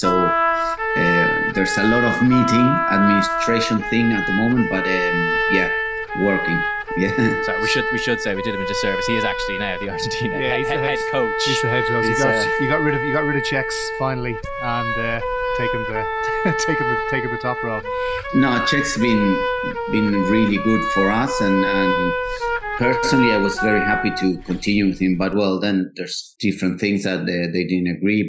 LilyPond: \new Staff \with { instrumentName = "oboe" } { \time 4/4 \tempo 4 = 79 e'4 a'4 gis'4 e'4~ | e'4 gis'4 a'2 | gis'4 a'2 b'4~ | b'4 a'2.~ |
a'2. cis''4 | b'4 a'2~ a'8 b'8 | cis''4 b'4 ais'8 b'8 cis''4 | b'4. ais'16 gis'16 ais'4 fis'4 | }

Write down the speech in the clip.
So uh, there's a lot of meeting administration thing at the moment, but um, yeah, working. Yeah. So we should we should say we did him a disservice. He is actually now the Argentina yeah, head, he's the head, head coach. He's the head coach. You got you got rid of you got rid of Cheiks finally, and uh, taking the taking the taking the top role. No, Cheik's been been really good for us, and and personally, I was very happy to continue with him. But well, then there's different things that they, they didn't agree.